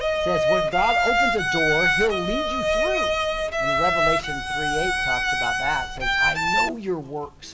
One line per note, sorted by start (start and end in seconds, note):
0.00 0.71 D#5
0.72 1.37 F5
1.37 2.08 F#5
2.10 3.51 D#5
3.51 4.22 E5
4.23 5.99 F#5
6.00 6.35 G5
6.35 6.69 A5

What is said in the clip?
says, when God opens a door, He'll lead you through. And Revelation 3 8 talks about that. It says, I know your works.